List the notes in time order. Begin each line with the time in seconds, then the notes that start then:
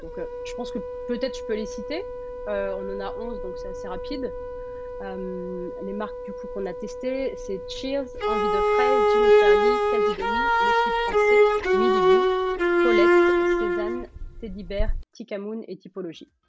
0.00 B4
8.20 G#4
10.20 A#4
11.11 G#4
11.64 F#4
12.58 F4